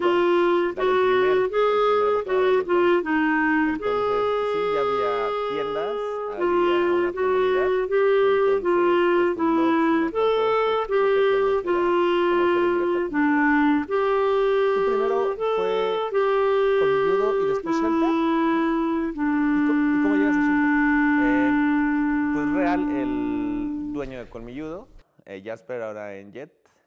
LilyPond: \new Staff \with { instrumentName = "clarinet" } { \time 4/4 \tempo 4 = 80 f'4 fis'4 gis'4 fis'8 f'8 | dis'4 gis'2.~ | gis'8 f'4 fis'4 g'4 f'8~ | f'8 e'4 a'4 g'4 f'8~ |
f'4. d'4 g'4.~ | g'8 a'4 g'2 e'8~ | e'4. d'2~ d'8~ | d'1 | }